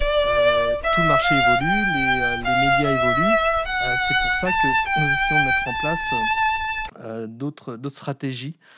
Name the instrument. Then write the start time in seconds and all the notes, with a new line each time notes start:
violin
0.00 D5
0.83 E5
1.22 F5
1.60 G5
2.44 F5
2.84 E5
3.65 F#5
4.45 A5
4.85 G5
5.66 A5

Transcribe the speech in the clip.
euh, tout le marché évolue, les, les médias évoluent. C'est pour ça que nous essayons de mettre en place euh, d'autres stratégies,